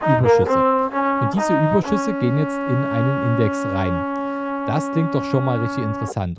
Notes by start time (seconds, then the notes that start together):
0.01 D#4
0.23 A#3
0.46 C4
0.91 C#4
1.37 D#4
1.84 C#4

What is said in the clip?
Überschüsse. Und diese Überschüsse gehen jetzt in einen Index rein. Das klingt doch schon mal richtig interessant,